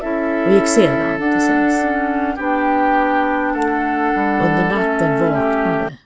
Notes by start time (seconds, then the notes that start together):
0.00 C#4 E4 A4 E5
1.18 D4 F#5
1.80 C#4
2.35 B3 D4 G4 G5
3.53 A3 A4 F#5
4.14 G3
4.71 A3 C#4 E5
5.34 G4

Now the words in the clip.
och gick sedan till sängs. Under natten vaknade